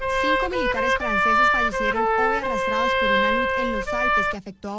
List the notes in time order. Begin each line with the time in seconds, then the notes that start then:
0.00 C5
0.51 B4
0.75 C5
0.99 D5
1.72 C5
1.94 A4
2.42 C5
3.85 D5